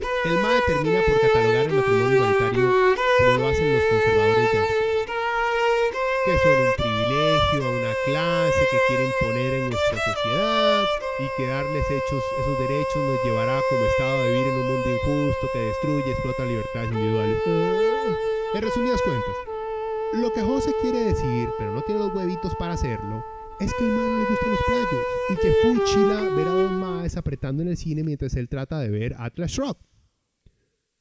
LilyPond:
\new Staff \with { instrumentName = "violin" } { \time 4/4 \tempo 4 = 71 b'4 a'4 g'4 fis'8 b'8 | a'2 ais'4 c''4 | d''4 c''2~ c''8 d''16 e''16 | d''4 c''2.~ |
c''1 | a'2 b'4 a'4~ | a'1 | b'2 a'8 g'8 fis'4 | }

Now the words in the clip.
el MAE termina por catalogar el matrimonio igualitario como lo hacen los conservadores de antaño. Que son un privilegio a una clase que quiere imponer en nuestra sociedad y que darles hechos, esos derechos nos llevará como Estado a vivir en un mundo injusto que destruye y explota libertades individuales. Ah, en resumidas cuentas, lo que José quiere decir, pero no tiene los huevitos para hacerlo, es que el man no le gustan los playos y que Fuchila ver a dos maes apretando en el cine mientras él trata de ver Atlas Rock.